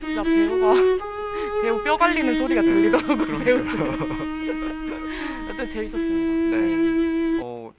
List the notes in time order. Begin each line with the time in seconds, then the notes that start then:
0.02 D#4
0.24 E4
0.48 F#4
0.99 G#4
2.00 D#4
2.47 E4
2.98 D#4
5.94 E4